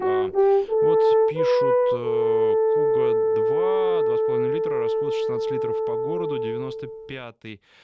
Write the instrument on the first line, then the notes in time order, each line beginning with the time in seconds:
horn
0.00 F#4
0.33 G4
0.68 A4
1.35 B4
2.02 A4